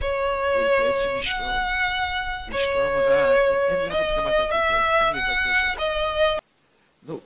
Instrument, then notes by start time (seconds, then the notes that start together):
violin
0.01 C#5
1.25 F#5
2.52 C#5
3.90 D#5
4.51 E5
5.13 F#5
5.78 D#5